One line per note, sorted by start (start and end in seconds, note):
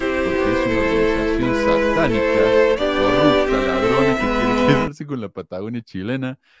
0.00 0.34 C4
0.00 2.76 E4
0.00 0.68 G4
0.00 1.36 C5
0.35 0.70 B3
0.68 1.39 A3
0.68 1.37 A4
1.39 2.09 G#3
1.39 2.11 B4
1.39 2.07 B4
2.07 2.77 A3
2.07 2.77 A4
2.07 2.77 C5
2.77 3.47 B3
2.77 3.47 D4
2.77 3.81 G4
2.77 3.46 D5
3.47 4.17 C4
3.47 4.87 E5
3.81 4.16 A4
4.18 4.88 G#3
4.18 4.88 B3
4.18 4.88 B4